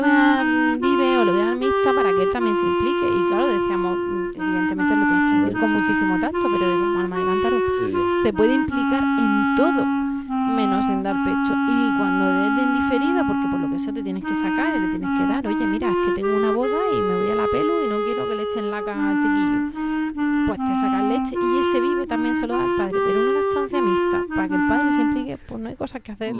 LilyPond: \new Staff \with { instrumentName = "clarinet" } { \time 4/4 \tempo 4 = 76 d'8 dis'8 f'4 g'4 f'4~ | f'4. dis'8 d'4 dis'4 | f'4 fis'4 f'8 dis'8 cis'4~ | cis'4 c'4 cis'2~ |
cis'2 dis'4 cis'8 dis'8 | f'8 g'8 gis'2. | d'4 dis'8 d'8 c'4 f'4 | dis'8 f'8 g'4 f'8. dis'16 d'4 | }